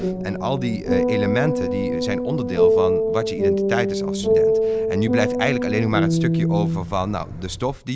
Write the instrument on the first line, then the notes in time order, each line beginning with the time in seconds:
tuba
0.00 F#3
0.87 B3
2.54 A3
3.38 G3
4.23 A3
5.07 B3
5.91 E3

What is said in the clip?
En al die uh, elementen die zijn onderdeel van wat je identiteit is als student. En nu blijft eigenlijk alleen nog maar het stukje over van nou, de stof die